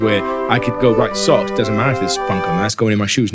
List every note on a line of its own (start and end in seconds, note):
0.00 0.53 C4
0.00 0.55 E4
0.00 0.80 G4
0.00 0.52 C5
0.53 1.07 B3
0.53 1.09 D4
0.53 1.60 D5
0.86 1.10 A4
1.08 1.62 G3
1.08 2.70 G4
1.08 1.62 B4
1.60 2.16 C4
1.60 2.15 C5
1.60 1.87 E5
1.91 2.14 F5
2.14 2.70 B3
2.14 2.69 D5
2.14 2.68 G5